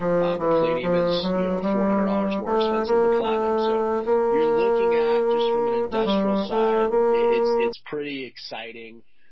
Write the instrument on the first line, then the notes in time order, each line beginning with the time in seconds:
bassoon
0.00 F3
0.38 E3
0.82 F3
1.22 F#3
1.61 G3
2.45 A3
2.87 A#3
3.22 A3
4.05 A#3
5.91 A3
6.04 G3
6.50 A3
6.90 A#3